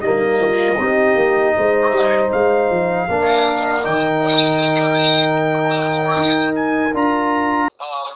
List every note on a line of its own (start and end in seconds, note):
0.00 0.77 G3
0.00 0.78 A#3
0.00 0.39 D#4
0.00 2.31 D#5
0.41 0.79 F4
0.78 1.15 C4
0.78 3.08 D#4
0.78 1.55 G4
1.15 1.54 A#3
1.56 1.91 G#3
1.56 3.10 C5
1.91 2.29 G3
2.32 2.70 G#3
2.32 3.85 F5
2.70 3.08 F3
3.08 3.85 A#3
3.08 3.82 D4
3.08 7.68 A#4
3.82 6.16 D#3
3.82 6.90 D#4
3.82 6.54 G5
6.16 6.92 D#4
6.54 6.93 G#5
6.93 7.68 D4
6.93 7.68 F4
6.93 7.68 A#5